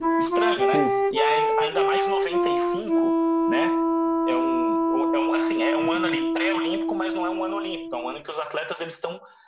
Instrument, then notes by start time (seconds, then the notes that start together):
saxophone
0.01 E4
0.28 F4
0.56 G4
1.13 A4
1.71 G4
2.26 F4
2.81 E4